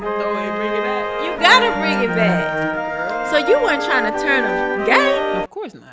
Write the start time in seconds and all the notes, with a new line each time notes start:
0.00 G#3 G#4 C5 D#5
1.04 A#3
1.37 G#3 D4 A#4 F5
1.74 G3
2.06 F3 D#4 G5
2.40 D#3
2.74 A#3 F5
3.08 C5
3.43 D4 A#4
3.78 G#4
4.12 B3 G4 G5
4.77 C4 D#5
5.14 A#3 D4